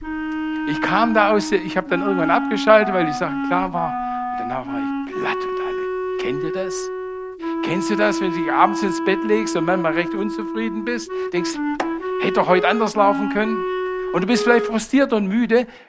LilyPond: \new Staff \with { instrumentName = "clarinet" } { \time 4/4 \tempo 4 = 130 dis'1 | cis'2 b4 cis'4 | b2 cis'4 fis'4~ | fis'1 |
e'1~ | e'1 | fis'8 e'8 d'8 e'8 fis'4 gis'4 | cis'4 fis'2 gis'4 | }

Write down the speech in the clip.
Ich kam da aus, ich habe dann irgendwann abgeschaltet, weil die Sache klar war. Und danach war ich platt und alle. Kennt ihr das? Kennst du das, wenn du dich abends ins Bett legst und manchmal recht unzufrieden bist? Denkst, hätte doch heute anders laufen können? Und du bist vielleicht frustriert und müde.